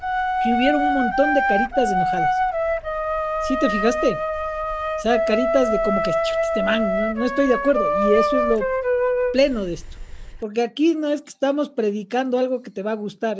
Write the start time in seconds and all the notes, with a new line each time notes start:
0.00 F#5
1.11 G5
1.71 F#5
2.52 E5
2.82 D#5
5.05 E5
7.15 C#5
7.72 D5
8.59 C5
8.82 B4